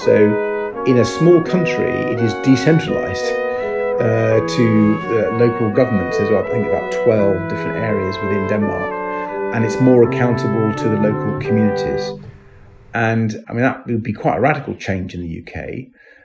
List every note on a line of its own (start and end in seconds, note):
0.00 0.72 G#3
0.00 0.72 D#4
0.00 0.75 G#4
0.00 0.71 B4
0.72 1.44 A#3
0.72 1.43 C#4
0.72 3.59 F#4
0.72 1.46 C#5
1.44 2.15 B3
1.44 2.14 B3
1.44 2.17 D#5
2.14 2.85 A#3
2.14 2.86 C#4
2.14 2.87 F#5
2.86 4.28 B3
2.86 3.21 B3
2.86 3.58 D#5
3.21 3.57 A#3
3.58 3.96 G#3
3.58 5.02 B4
3.58 3.93 E5
3.96 4.32 F#3
3.96 4.31 D#5
4.28 5.01 E3
4.28 5.00 G#4
4.28 5.74 C#5
5.01 5.72 F#3
5.01 6.44 F#4
5.01 5.74 A#4
5.72 6.07 B3
5.72 7.53 B4
5.72 6.42 D#5
6.09 6.44 A3
6.42 6.78 G#3
6.42 7.17 B3
6.42 7.14 E5
6.78 7.14 F#3
7.17 7.87 E3
7.17 8.58 E4
7.17 7.87 B4
7.53 7.86 G#4
7.86 8.23 A3
7.86 9.29 A4
7.86 8.59 C5
8.24 8.60 G3
8.58 9.30 F#3
8.58 10.01 D4
8.58 8.91 D5
8.91 9.26 C5
9.27 10.01 G3
9.27 10.73 G4
9.27 9.98 B4
10.02 10.74 C3
10.02 10.73 E4
10.02 11.43 A4
10.73 11.44 D3
10.73 11.08 D4
10.73 11.44 F#4
11.08 11.44 C4
11.43 12.15 G3
11.43 12.17 B3
11.43 12.15 G4
11.43 12.18 G4